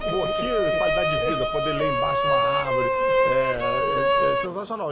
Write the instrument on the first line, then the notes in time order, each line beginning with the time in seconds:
violin
0.00 D#5
1.79 C#5
2.65 C5
3.59 C#5